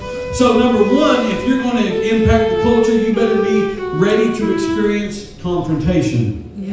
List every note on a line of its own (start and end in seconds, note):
0.00 1.89 B4
1.89 3.14 A4
3.14 3.77 G4
3.78 4.40 F#4
4.40 5.03 E4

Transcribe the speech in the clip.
So, number one, if you're going to impact the culture, you better be ready to experience confrontation.